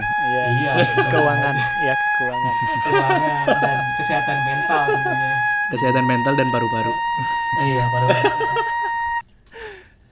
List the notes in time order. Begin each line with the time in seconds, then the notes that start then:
0.00 G#5
2.31 A#5
3.46 G#5
5.75 A#5